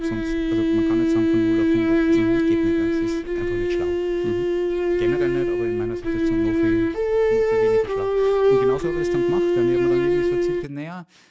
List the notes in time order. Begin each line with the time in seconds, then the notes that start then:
0.00 E4
3.26 F4
6.03 E4
6.94 A4
7.87 G4
8.80 F4